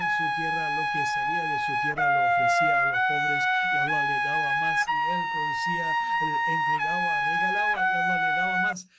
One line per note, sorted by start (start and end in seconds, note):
0.00 1.94 G#5
1.96 2.93 F5
2.93 3.88 F#5
3.88 4.84 G#5
4.87 6.79 A#5
6.79 7.76 G#5
7.76 8.73 F#5